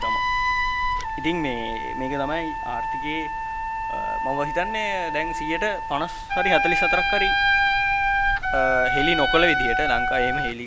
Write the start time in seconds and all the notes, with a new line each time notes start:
0.00 B5
1.03 A5
6.29 G5
8.42 F#5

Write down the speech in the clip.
තමයි. ඉතින් මේ මේක තමයි ආර්ථිකයේ අ, මම හිතන්නේ දැන් 150 හරි 44ක් හරි අ, හෙලි නොකළ විදිහට ලංකාවේ එහෙම හෙලි